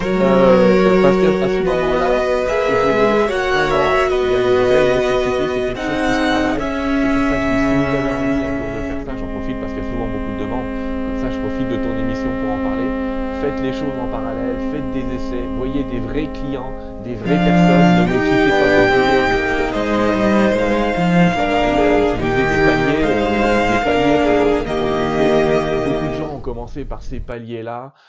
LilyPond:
<<
  \new Staff \with { instrumentName = "violin" } { \time 4/4 \tempo 4 = 73 cis''2 dis''4 e''4 | fis''8 e''8 dis''2 fis''4 | e''2. dis''4~ | dis''1~ |
dis''1~ | dis''4 f''4 g''2 | dis''4 f''2 g''4 | f''2 dis''2 | }
  \new Staff \with { instrumentName = "violin" } { \time 4/4 ais'2 b'2 | cis''4 b'2 gis'4~ | gis'1~ | gis'1~ |
gis'1~ | gis'2 g'2 | c''2 ais'8 gis'8 g'4 | c''4 ais'8 gis'8 g'2 | }
  \new Staff \with { instrumentName = "viola" } { \time 4/4 fis'2. gis'4 | fis'2. dis'4 | cis'2. c'4~ | c'1~ |
c'1~ | c'4 d'4 dis'8 d'8 dis'4~ | dis'2 d'4 dis'4~ | dis'4 d'4 ais2 | }
  \new Staff \with { instrumentName = "cello" } { \time 4/4 fis2 b4 ais8 gis8 | ais4 b2 c'4 | cis'4 cis2 gis4~ | gis1~ |
gis1~ | gis4 f4 dis'8 b8 c'8 ais8 | gis8 g8 gis8 f8 ais4 dis4 | gis4 ais4 dis2 | }
>>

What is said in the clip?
Euh, parce qu'à ce moment-là, ce que je veux vous dire, c'est vraiment, il y a une vraie nécessité. C'est quelque chose qui se travaille. C'est pour ça que je dis, si vous avez envie un jour de faire ça, j'en profite parce qu'il y a souvent beaucoup de demandes. Comme ça, je profite de ton émission pour en parler. Faites les choses en parallèle. Faites des essais. Voyez des vrais clients, des vraies personnes. Ne me quittez pas votre boulot en disant demain je suis magnétiseur. Et Jean-Marie, il a utilisé des paliers, euh, des paliers pour, pour progresser Beaucoup de gens ont commencé par ces paliers-là.